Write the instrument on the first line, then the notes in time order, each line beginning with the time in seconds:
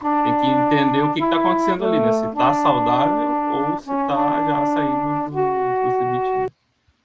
saxophone
0.01 D4
1.17 E4
1.76 A3
2.33 D4
3.83 C#4
4.12 D4
5.31 F#4